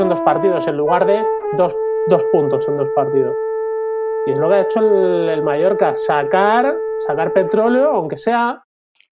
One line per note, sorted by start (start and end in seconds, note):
0.00 0.78 E4
0.85 1.00 B4
1.00 1.41 A4
1.41 1.61 G#4
1.62 8.31 A4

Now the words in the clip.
en dos partidos en lugar de dos, dos, puntos en dos partidos. Y es lo que ha hecho el, el, Mallorca, sacar, sacar petróleo, aunque sea